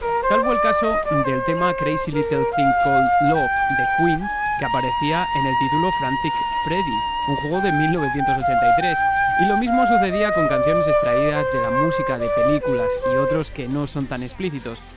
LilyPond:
\new Staff \with { instrumentName = "flute" } { \time 4/4 \tempo 4 = 143 ais'8 c''8 d''4 dis''8 d''8 c''4~ | c''4 ais'4 f''2 | g''2 gis''4 ais''4~ | ais''1~ |
ais''2 g''4 gis''8 g''8 | f''4 g''2 f''4 | dis''4 d''2 c''4~ | c''4 d''4 b'4 c''4 | }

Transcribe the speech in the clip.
Tal fue el caso del tema Crazy Little Thing Called Love de Queen, que aparecía en el título Frantic Freddy, un juego de 1983. Y lo mismo sucedía con canciones extraídas de la música de películas y otros que no son tan explícitos.